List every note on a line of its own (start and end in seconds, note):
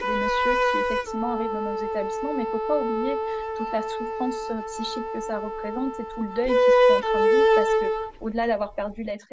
0.00 1.05 B4
1.05 6.46 A4
6.48 7.01 B4
7.01 8.09 A4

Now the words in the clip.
des messieurs qui effectivement arrivent dans nos établissements, mais il faut pas oublier toute la souffrance euh, psychique que ça représente, c'est tout le deuil qu'ils sont en train de vivre parce que au-delà d'avoir perdu l'être